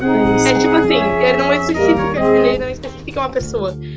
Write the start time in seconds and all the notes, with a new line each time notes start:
0.00 C4 D#4 G#4 F#5
0.86 C#4 E5
1.73 G3 A#3 A#4 D#5
1.97 C#5
2.15 G#3 C4 G#4 D#5